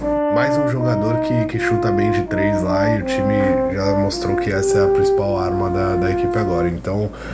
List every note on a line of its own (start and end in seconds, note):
0.01 0.75 D4
0.75 1.50 D#4
1.51 2.26 F4
2.26 2.64 D#4
2.64 2.99 D4
2.99 3.74 C4
3.74 4.11 D4
4.11 4.49 F4
4.51 5.24 G4
5.24 6.74 F4